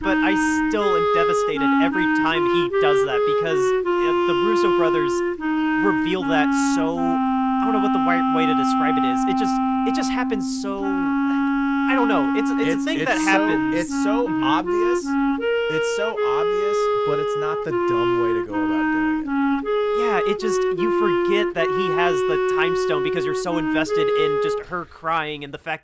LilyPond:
\new Staff \with { instrumentName = "clarinet" } { \time 4/4 \tempo 4 = 78 dis'4 gis'4 cis'8 dis'8 f'8 g'8 | gis'8 fis'8 f'2 dis'4 | cis'4 c'2.~ | c'2 cis'2~ |
cis'4 dis'4 cis'8 dis'8 f'8 cis'8 | ais'4 gis'2 f'4 | dis'4 cis'8 gis'4 fis'8 f'4 | fis'2~ fis'8 dis'8 gis'4 | }